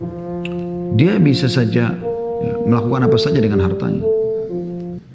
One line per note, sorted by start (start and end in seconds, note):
0.00 2.00 F3
2.01 3.00 A#3
3.00 3.50 A3
3.50 4.00 G3
4.00 4.49 A3
4.49 4.99 F3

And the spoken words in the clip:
dia bisa saja ya, melakukan apa saja dengan hartanya.